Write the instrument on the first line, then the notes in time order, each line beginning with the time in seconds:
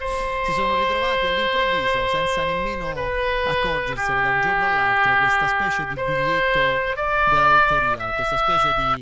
oboe
0.00 C5
2.95 B4
3.96 G4
5.97 C5
6.96 D5
7.99 E5